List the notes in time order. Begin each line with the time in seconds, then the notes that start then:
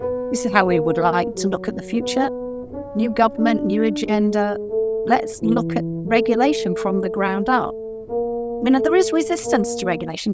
0.00 B3
0.68 A#3
1.35 F#3
1.99 B3
2.72 C#4
3.37 D4
4.05 G#3
4.69 A3
5.41 E3
6.06 A3
8.08 A#3
8.76 A3
9.44 A#3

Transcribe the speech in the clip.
This is how we would like to look at the future. New government, new agenda. Let's look at regulation from the ground up. I mean, uh, there is resistance to regulation.